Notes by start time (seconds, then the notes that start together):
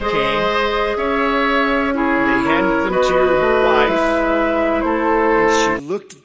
0.00 G#3 G#4 C5 D#5
0.96 C#4 C#5 E5
1.94 E4 G#4 C#5
2.44 A#4
2.86 B3 F#4 B4 D#5
3.40 A3
3.86 G#3 E4 E5
4.80 A3 A4 C5